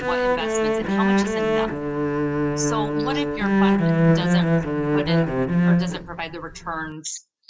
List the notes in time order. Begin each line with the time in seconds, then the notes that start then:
0.00 B3
0.39 A3
0.87 G3
1.26 A3
1.70 D3
3.40 G3
3.79 E3
4.22 F3
4.42 E3
4.64 D3
5.06 E3
5.27 C3
5.48 F3